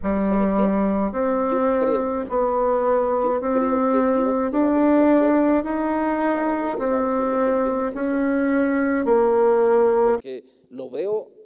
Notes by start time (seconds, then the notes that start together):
0.03 G3
1.12 C4
2.29 B3
3.40 C4
4.51 D4
5.63 D#4
6.78 C4
7.94 C#4
9.05 A#3